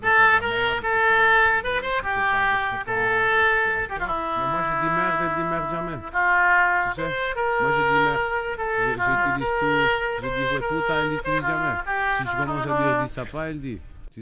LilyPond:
\new Staff \with { instrumentName = "oboe" } { \time 4/4 \tempo 4 = 147 a'4 ais'4 a'2 | b'8 c''8 g'2 a'4~ | a'4. g'16 f'16 e'2~ | e'2. f'4~ |
f'4 c''4 ais'2~ | ais'4 a'4 f'4 ais'4~ | ais'4 c''4 ais'4. c''8 | f'4 g'4 f'8 dis'8 d'4 | }